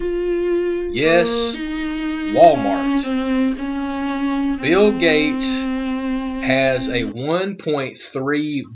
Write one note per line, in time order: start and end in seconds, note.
0.00 1.02 F4
1.03 1.53 A#3
1.53 2.53 D#4
2.53 3.03 C#4
3.03 3.54 C4
3.58 4.58 C#4
4.58 7.12 C4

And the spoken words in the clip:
Yes, Walmart. Bill Gates has a $1.3